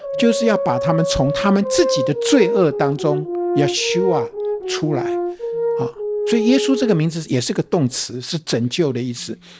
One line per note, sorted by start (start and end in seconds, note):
0.00 1.61 C#5
1.61 2.13 C5
2.13 2.67 A#4
2.68 2.95 G#4
2.97 3.23 F#4
3.23 3.77 F4
3.77 4.31 A#4
4.33 4.60 G#4
4.60 4.82 F#4
4.82 5.36 F4
5.39 5.93 A#4
5.95 7.03 G#4